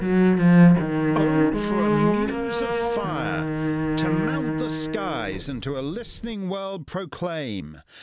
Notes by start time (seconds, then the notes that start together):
0.00 F#3
0.37 F3
0.79 D#3
1.52 G#3
2.30 A#3
3.03 D#3